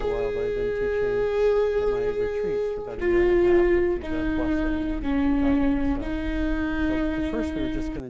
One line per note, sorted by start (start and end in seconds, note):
0.00 2.98 G#4
3.00 4.00 F4
4.02 5.01 D#4
5.01 6.00 C#4
6.00 8.00 D#4